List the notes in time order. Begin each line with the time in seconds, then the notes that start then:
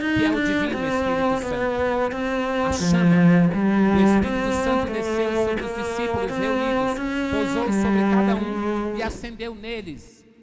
0.00 D#4
0.33 D4
0.73 C4
1.41 B3
2.11 C4
2.79 F3
3.53 G3
4.23 C4
4.87 A3
5.60 A#3
6.29 C4
6.96 C#4
7.66 G3
8.37 G#3